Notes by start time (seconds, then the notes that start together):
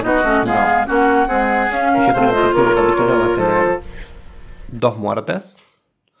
0.00 B3 D#4 F#4 D#5
0.23 A3 C#4
0.45 G#3 B3 G#4 F5
0.85 A#3 C#4 F#4 F#5
1.27 G#3 C4 G#4
1.69 C#4 F5
1.94 A#4
2.12 A3 C4 C5
2.31 F4 D#5
2.52 A#3 A#4 C#5
2.75 A4
2.96 A#2 A#4
3.37 F3 A4 C5